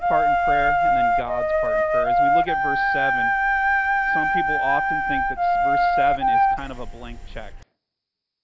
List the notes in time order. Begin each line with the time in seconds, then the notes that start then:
0.00 F5
1.26 D#5
2.04 F5
2.46 G5
5.36 F5
6.19 G5